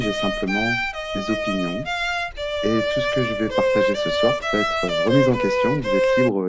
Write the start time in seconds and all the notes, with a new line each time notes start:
0.00 D#5
0.47 G5
0.93 D#5
1.84 F5
2.36 D5
3.49 C5
3.94 D5
4.42 E5
4.88 D5
5.08 C5
5.33 B4
5.83 C5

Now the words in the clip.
j'ai simplement des opinions et tout ce que je vais partager ce soir peut être, heu, remis en question. Vous êtes libre,